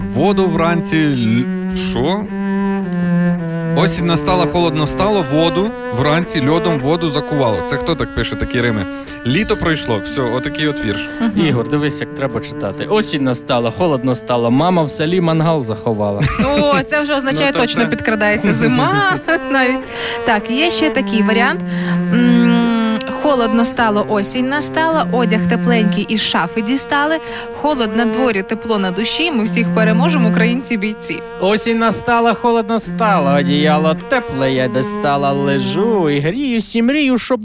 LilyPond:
\new Staff \with { instrumentName = "cello" } { \time 4/4 \tempo 4 = 53 g4 fis4 g8 f8 e8 d8 | c8 c'8 b8 a8 b4 cis'4 | d'2 d2 | a2. d'4~ |
d'4 c'8 ais8 a8 g8 f4 | c'4 c4 f4 ais4~ | ais8 a8 ais4 f4 ais4~ | ais4 f4 ais8 gis8 g4 | }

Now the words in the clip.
Воду вранці. Що? Осінь настала, холодно стало, воду вранці льодом воду закувало. Це хто так пише такі рими? Літо пройшло. Все, отакий от вірш. Ігор, дивись, як треба читати. Осінь настала, холодно стало. Мама в селі мангал заховала. О, це вже означає Ну, то точно це- підкрадається зима навіть. Так, є ще такий варіант. Холодно стало, осінь настала, одяг тепленький із шафи дістали. Холод на дворі, тепло на душі. Ми всіх переможемо, українці бійці. Осінь настала, холодно стало, одіяло тепле я достала, лежу і гріюсь і мрію, щоб